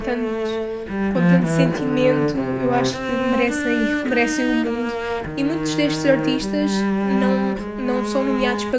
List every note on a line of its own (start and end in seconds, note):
0.00 0.86 A3
0.89 1.15 G3
1.15 1.42 F3
1.42 1.71 E3
1.77 2.36 D3
2.36 2.93 C3
2.93 3.48 C4
3.48 4.06 D4
4.08 4.66 D#4
4.66 5.24 A#3
5.25 6.40 D#3
6.40 7.56 G3
7.58 8.73 G#3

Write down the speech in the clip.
tanto, com tanto sentimento, eu acho que merecem, merecem o mundo. E muitos destes artistas não, não são nomeados para